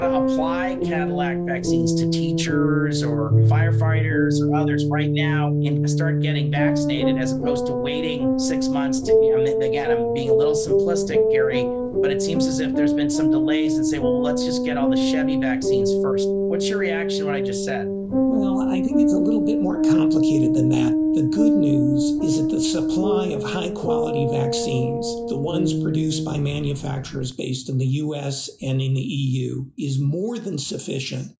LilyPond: \new Staff \with { instrumentName = "tuba" } { \time 4/4 \tempo 4 = 73 c'4 f4 e4 d4 | a,4 d2. | d'8 c'8 b4 c'4 a4 | ais8 a8 g8 a8 b8 g8 c'8 d'8 |
dis'4 b4 c'4 g4~ | g2 c'4 d'4 | dis'2 d'4 dis'4 | gis4 ais2 dis4 | }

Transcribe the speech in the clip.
to apply Cadillac vaccines to teachers or firefighters or others right now and start getting vaccinated as opposed to waiting six months to, I mean, again, I'm being a little simplistic, Gary, but it seems as if there's been some delays and say, well, let's just get all the Chevy vaccines first. What's your reaction to what I just said? Well, I think it's a little bit more complicated than that. The good news is that the supply of high quality vaccines, the ones produced by manufacturers based in the US and in the EU, is more than sufficient.